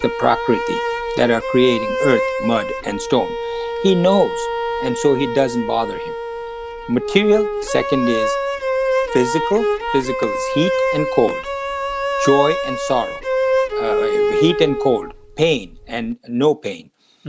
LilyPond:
\new Staff \with { instrumentName = "violin" } { \time 4/4 \tempo 4 = 127 ais'2. c''4~ | c''2 ais'2~ | ais'1~ | ais'2~ ais'8. gis'4~ gis'16~ |
gis'16 cis''2 c''4 ais'8.~ | ais'16 gis'8 ais'8 c''2~ c''8.~ | c''16 cis''2.~ cis''8. | c''4 gis'2. | }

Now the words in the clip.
the prakriti that are creating earth, mud, and stone. He knows, and so he doesn't bother him. Material, second is physical. Physical is heat and cold, joy and sorrow, uh, heat and cold, pain and no pain.